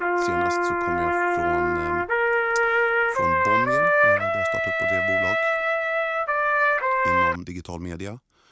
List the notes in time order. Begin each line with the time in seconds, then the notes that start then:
0.00 F4
2.09 A#4
3.14 C5
3.66 D5
4.19 E5
6.27 D5
6.81 C5